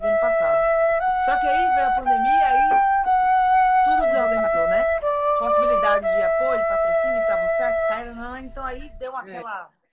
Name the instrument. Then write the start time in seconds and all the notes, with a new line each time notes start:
flute
0.00 E5
1.00 F#5
2.04 G5
3.04 F#5
4.00 E5
5.01 D5
6.02 E5